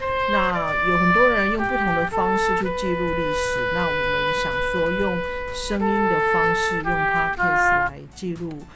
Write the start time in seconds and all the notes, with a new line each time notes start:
0.00 C5
0.54 D5
1.58 G4
2.11 A4
2.63 B4
5.79 A4
6.84 G4
7.37 F4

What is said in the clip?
那有很多人用不同的方式去记录历史，那我们想说用声音的方式，用 podcast 来记录